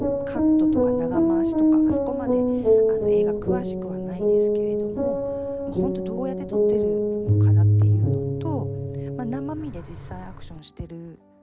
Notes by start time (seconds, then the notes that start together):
0.00 C#4
0.35 D#4
0.74 B3
1.14 E4
1.51 D#4
1.90 C#4
2.26 B3
2.64 A3
3.00 G#3
3.46 F#3
4.19 G#3
4.96 C#4
5.75 F#3
6.50 G#3
7.26 G#2
8.03 C#3